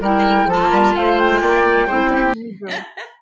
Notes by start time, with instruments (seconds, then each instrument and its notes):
0.00 bassoon G3, clarinet E4, oboe A#4, flute G5
0.46 bassoon F3, clarinet F4, oboe A4, flute A5
0.69 bassoon G3, oboe A#4
0.96 bassoon A3, oboe C5, flute F5
1.18 flute G5
1.41 bassoon A#3, oboe D5
1.87 bassoon C4, clarinet E4, oboe C5
2.12 oboe G4